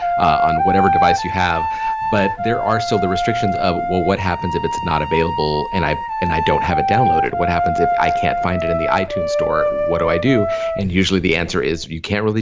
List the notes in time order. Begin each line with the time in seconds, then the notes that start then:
0.00 F5
0.58 G5
1.17 A5
2.36 F5
4.16 A#5
6.08 A5
6.68 G5
7.30 F5
8.47 E5
9.07 D5
10.23 E5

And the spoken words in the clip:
uh, on whatever device you have but there are still the restrictions of well what happens if it's not available and i and i don't have it downloaded what happens if i can't find it in the itunes store what do i do and usually the answer is you can't really